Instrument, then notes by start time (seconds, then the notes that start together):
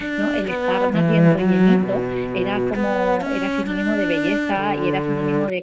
cello
0.00 D4
0.47 B3
0.93 E3
1.38 F#3
1.82 B2
2.75 B3
3.20 C#4
3.66 D4
4.56 D3